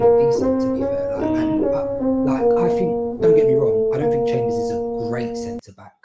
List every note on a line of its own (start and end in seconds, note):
0.00 0.40 A#3
0.40 0.79 C4
0.79 1.19 C#4
1.21 1.61 D#4
1.62 1.99 C#4
1.99 2.39 C4
2.39 3.19 A#3
3.20 4.00 A3
4.00 5.59 A#3